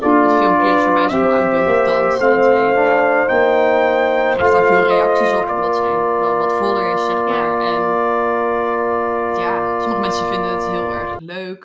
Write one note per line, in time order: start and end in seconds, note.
0.00 1.10 D4
0.00 1.11 F4
0.00 0.55 A4
0.00 1.08 D5
0.58 1.10 B4
1.08 1.64 C4
1.08 2.20 G4
1.08 5.47 C5
1.08 2.17 E5
1.66 2.19 A#3
2.19 3.28 A3
2.19 2.75 C4
2.19 3.28 F5
2.75 3.27 D4
3.27 4.39 A#3
3.27 4.37 D#4
3.27 4.37 G5
4.38 5.47 A3
4.38 11.19 F4
4.38 4.89 F5
4.89 5.44 D#5
5.47 11.19 A#3
5.47 11.19 A#4
5.47 11.19 D5